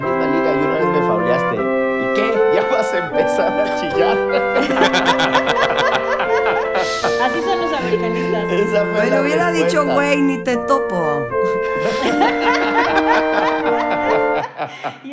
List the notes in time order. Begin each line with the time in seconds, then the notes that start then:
0.00 C4 E4 G4 C5
0.77 F3 F4 A4
1.17 B4 D5
1.55 C4 G4 C5 E5
2.33 A3 A4 F#5
3.10 B3 D4 D5 G5
3.89 G3 G4 B4
4.28 F5
4.66 C4 C5 E5
5.44 A#3
6.22 A3 F4 F5
6.63 E5
7.00 A#3 A#4 D5
7.41 C#5
7.75 F3 A4 C5
10.51 A#3 A#4 D5
11.29 A3 C5
12.07 D4 A#4 F5
12.85 D#4 G5
13.61 A#3 D4 F5
14.01 A3 C5